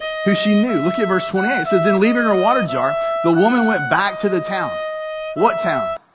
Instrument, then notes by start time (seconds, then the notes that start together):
clarinet
0.00 D#5
0.66 E5
1.34 F#5
1.65 E5
2.02 D#5
2.67 E5
3.34 F#5
4.02 D#5
5.35 E5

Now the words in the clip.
who she knew. Look at verse 28. It says, Then leaving her water jar, the woman went back to the town. What town?